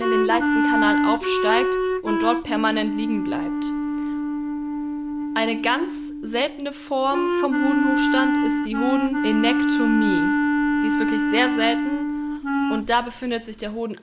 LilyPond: \new Staff \with { instrumentName = "clarinet" } { \time 4/4 \tempo 4 = 150 fis'8. e'16 d'2 fis'4~ | fis'4 e'4 d'2~ | d'1~ | d'1~ |
d'4.~ d'16 f'4 d'4~ d'16~ | d'4.~ d'16 cis'4 d'4~ d'16~ | d'1~ | d'2. cis'4 | }